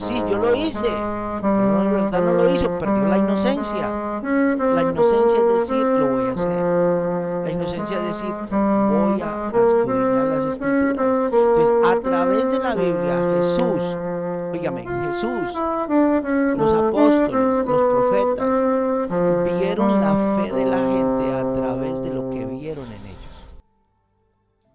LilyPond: \new Staff \with { instrumentName = "bassoon" } { \time 4/4 \tempo 4 = 85 gis,4 gis4 g4 f4 | g4 gis4 cis'8 c'8 ais4 | c'4 f2 gis4 | g4 gis8 ais8 c'4 cis'8 c'8 |
ais4 c'4 f2~ | f4 f'4 e'8 d'8 cis'8 a8 | d'8 c'8 b4 c'4 f4 | g4 c2. | }